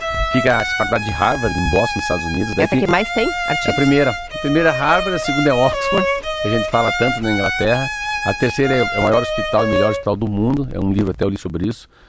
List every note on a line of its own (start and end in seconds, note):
0.00 0.48 E5
0.48 0.94 F#5
0.94 2.85 G#5
2.85 4.29 F5
4.30 5.24 D#5
5.24 5.48 F5
5.49 5.73 D#5
5.73 6.21 C#5
6.23 6.71 D#5
6.72 7.20 F5
7.23 7.66 F#5
7.66 8.62 G#5
8.62 9.10 F5
9.11 9.57 D#5
9.57 10.05 C#5